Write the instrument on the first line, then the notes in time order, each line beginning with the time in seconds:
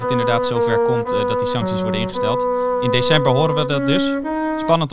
bassoon
0.00 B3
0.53 A#3
1.04 B3
1.59 F#3
2.12 B3
3.69 C#4
4.23 D#4